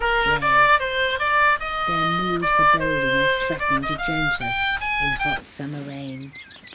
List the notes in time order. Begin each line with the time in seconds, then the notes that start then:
0.00 A#4
0.41 D5
0.79 C5
1.19 D5
1.59 D#5
2.41 D5
2.79 C5
3.59 D5
3.82 D#5
3.98 F5
4.39 G5
4.80 G#5
5.18 G5